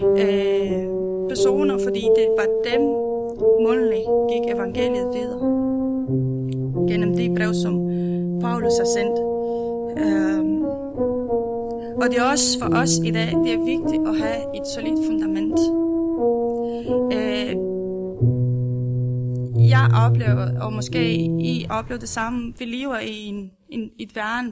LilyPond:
\new Staff \with { instrumentName = "tuba" } { \time 4/4 \tempo 4 = 89 g4 fis4 g4 a4 | ais4 a4 ais4 b4 | c'4 c4 f2~ | f8. ais2 dis'4 cis'16~ |
cis'16 b8 ais4 b4 e4 e'16~ | e'8 dis'8 cis'4 dis'4 e'4 | ais4 b4 fis4 b,4~ | b,4 ais,4 b,4 e4 | }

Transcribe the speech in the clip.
øh, personer, fordi det var dem, mundligt gik evangeliet videre. Gennem det brev, som Paulus har sendt. Øh, og det er også for os i dag, det er vigtigt at have et solidt fundament. Øh, jeg oplever, og måske I oplever det samme, vi lever i en, en, et verden,